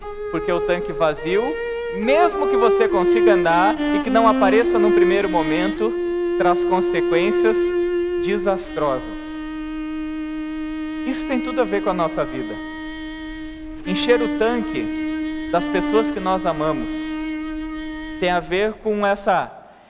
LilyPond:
\new Staff \with { instrumentName = "viola" } { \time 4/4 \tempo 4 = 104 gis'2 ais'4. gis'8 | g'4 f'4 dis'8 d'8 c'4 | f'4 dis'4 f'2~ | f'2. dis'4~ |
dis'1~ | dis'1 | d'4 dis'2 d'4 | dis'1 | }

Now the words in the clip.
porque o tanque vazio, mesmo que você consiga andar e que não apareça num primeiro momento, traz consequências desastrosas. Isso tem tudo a ver com a nossa vida. Encher o tanque das pessoas que nós amamos tem a ver com essa,